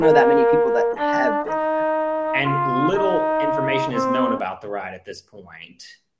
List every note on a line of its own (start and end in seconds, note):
0.00 0.96 A#3
0.97 1.46 D4
1.46 2.44 D#4
2.44 2.93 F4
2.95 3.92 D#4
3.92 4.40 C4